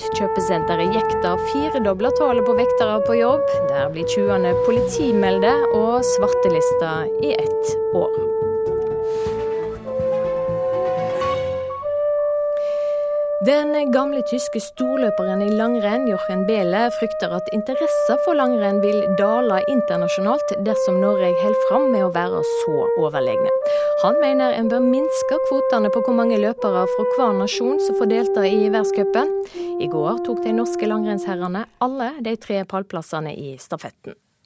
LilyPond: \new Staff \with { instrumentName = "horn" } { \time 4/4 \tempo 4 = 61 a'2 b'4 cis''4 | b'4 ais'4 b'4 a'4~ | a'2 c''2 | d''2. dis''4~ |
dis''2 d''2~ | d''4 c''4. ais'4 c''8 | d''4 c''2 b'4 | g'2 f'2 | }